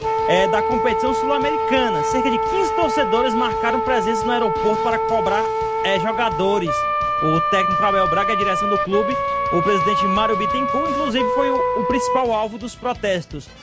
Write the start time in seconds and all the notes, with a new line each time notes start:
0.00 A4
6.64 D5
8.90 C#5
11.16 B4